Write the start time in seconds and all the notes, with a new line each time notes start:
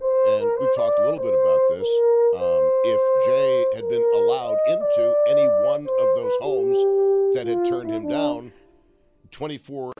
0.00 C5
0.40 A#4
0.56 C5
0.76 D5
1.17 C5
1.78 A#4
2.38 C5
3.79 A#4
4.41 D#5
4.80 D5
5.84 C5
6.21 B4
6.43 G4
7.42 F4
7.83 E4
8.02 D4